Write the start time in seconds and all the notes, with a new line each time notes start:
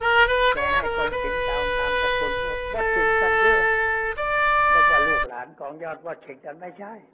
0.00 A#4
0.27 B4
0.56 C#5
0.82 A#4
1.11 B4
2.76 A4
4.16 D5